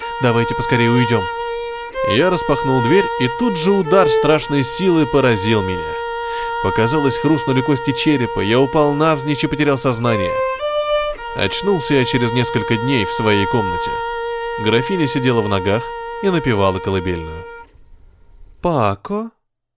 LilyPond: \new Staff \with { instrumentName = "violin" } { \time 4/4 \tempo 4 = 109 ais'2.~ ais'8 c''8 | ais'2. a'4 | ais'1~ | ais'1~ |
ais'2~ ais'16 c''4 d''8.~ | d''16 ais'2.~ ais'8.~ | ais'1~ | ais'1 | }